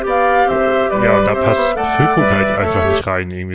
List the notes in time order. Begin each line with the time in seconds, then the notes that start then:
0.00 B3 G4 D5
0.08 F5
0.45 C4 C5 E5
0.89 G3 B4 D5
1.32 C4 C5 E5
1.55 B3
1.73 A3 A4 D5 F#5
2.17 G3 B4 E5
2.59 A3 A4 C#5
2.82 G4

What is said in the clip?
ja, und da passt Füllkrug halt einfach nicht rein irgendwie.